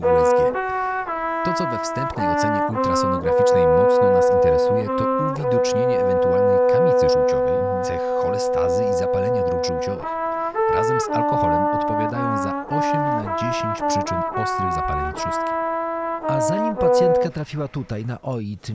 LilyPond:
\new Staff \with { instrumentName = "trombone" } { \time 4/4 \tempo 4 = 111 b4 fis'4 e'2 | d'4 c'4 b2~ | b4 c'4 b2~ | b1~ |
b2~ b8 e'4 a'8~ | a'8 d'2 cis'4 d'8~ | d'8 e'4 d'8 e'8 fis'4. | e'2 dis'4 b4 | }